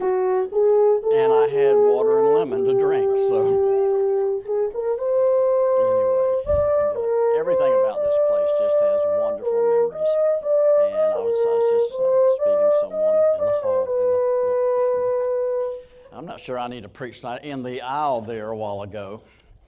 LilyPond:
\new Staff \with { instrumentName = "horn" } { \time 4/4 \tempo 4 = 121 fis'4 gis'4 a'4 gis'4 | a'4 g'2.~ | g'4 gis'8 ais'8 c''2~ | c''4 d''4 ais'4 c''4 |
d''2. ais'4 | dis''4 d''4 dis''8 ais'4. | c''4 d''4 dis''4 d''8 c''8 | b'1 | }